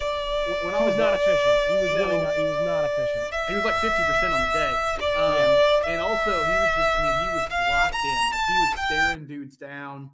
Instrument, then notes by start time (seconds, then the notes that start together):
violin
0.00 D5
3.31 E5
5.00 D5
5.83 E5
7.50 F5
7.92 A#5
8.32 A5
8.76 G5